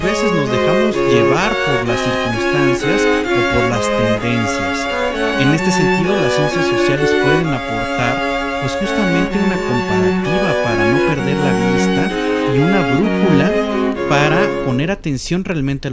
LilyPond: <<
  \new Staff \with { instrumentName = "violin" } { \time 4/4 \tempo 4 = 129 dis''8 cis''8 dis''4 cis''4 fis''4 | gis''2 fis''4 f''4 | dis''4 f''2 fis''4 | a''4 gis''2 fis''4 |
f''2. fis''4 | a''2 gis''2 | fis''2. f''4 | dis''2 cis''2 | }
  \new Staff \with { instrumentName = "violin" } { \time 4/4 cis''4 c''4 gis'4 cis''4 | dis''4 cis''4 gis'4 cis''4 | c''4 cis''2.~ | cis''4 d''4 cis''4 a'8 b'8 |
cis''1~ | cis''2 d''4 cis''8 b'8 | ais'2 gis'2 | ais'4 gis'8 fis'8 f'2 | }
  \new Staff \with { instrumentName = "viola" } { \time 4/4 gis'4 fis'4 f'4 fis'4~ | fis'4 f'4 dis'4 f'8 fis'8 | gis'2. cis'4 | fis'2 f'4 fis'4 |
gis'2. cis'4 | fis'2. f'4 | cis'2 dis'4 cis'4~ | cis'4 c'4 gis2 | }
  \new Staff \with { instrumentName = "cello" } { \time 4/4 gis2 cis4 ais4 | c'4 cis'4 c'4 cis'4 | gis4 cis'4. b8 a8 gis8 | fis4 b4 cis'8 d'4. |
cis'2. a8 gis8 | fis8 gis8 fis4 b4 cis'4 | fis2 c'4 cis'4 | fis4 gis4 cis2 | }
>>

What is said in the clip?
veces nos dejamos llevar por las circunstancias o por las tendencias. En este sentido, las ciencias sociales pueden aportar pues justamente una comparativa para no perder la vista y una brújula para poner atención realmente a